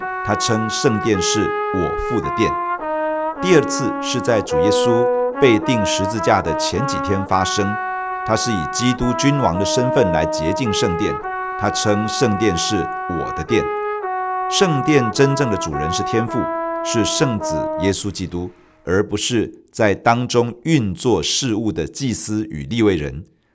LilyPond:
\new Staff \with { instrumentName = "trombone" } { \time 4/4 \tempo 4 = 107 fis'2 gis'2 | f'4 dis'4 cis'2 | b4. cis'8 dis'4 e'8 dis'8 | cis'4 fis'2. |
e'4 dis'2 gis'4 | fis'1 | gis'4 fis'2 e'4 | fis'4 e'2 dis'4 | }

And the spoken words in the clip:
他称圣殿是我父的殿。第二次是在主耶稣被钉十字架的前几天发生，他是以基督君王的身份来洁净圣殿。他称圣殿是我的殿。圣殿真正的主人是天父，是圣子耶稣基督，而不是在当中运作事务的祭司与立位人。